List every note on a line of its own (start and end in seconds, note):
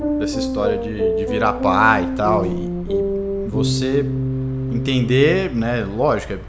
0.00 0.32 D4
0.32 0.61 C4
0.61 0.93 A#3
0.98 1.26 A3
1.26 1.58 B3
1.58 2.22 C4
2.23 2.87 F3
2.87 3.51 G3
3.53 5.44 C3